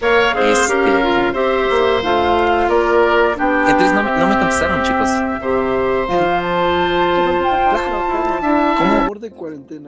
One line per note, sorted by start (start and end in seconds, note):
0.01 0.34 A#3
0.01 0.34 A#4
0.01 0.35 C#5
0.01 1.34 F5
0.34 0.67 C4
0.34 0.68 G#4
0.34 0.69 C5
0.67 1.34 C#4
0.67 1.01 G4
0.67 1.32 A#4
1.02 1.33 F4
1.32 1.67 C4
1.32 2.01 G4
1.32 2.67 C5
1.32 2.01 E5
1.70 2.03 A#3
2.03 2.68 A3
2.03 3.34 F4
2.03 2.69 F5
2.68 3.35 A#3
2.68 3.36 A#4
2.68 3.36 D5
3.34 4.01 B3
3.34 4.02 D4
3.34 5.40 G4
3.34 4.05 G5
4.01 5.36 C4
4.01 6.07 E5
4.08 5.41 C4
5.39 6.07 C3
5.39 6.07 G4
5.39 8.42 C5
6.07 7.43 F3
6.07 8.43 F4
6.07 6.41 F5
6.41 7.43 A5
7.43 8.08 F4
7.43 7.75 G5
7.75 9.09 A5
8.08 8.41 E4
8.41 8.75 D4
8.41 9.09 E4
8.41 9.09 E5
8.77 9.09 C#4